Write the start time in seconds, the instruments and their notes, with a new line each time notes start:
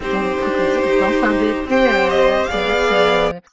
0.00 cello C4, viola D#4, violin G4 C5
0.41 cello D4
0.84 cello D#4
1.64 cello C4, viola G4, violin C5 G5
2.09 violin D#5
2.45 cello B3, viola G#4, violin D5 F5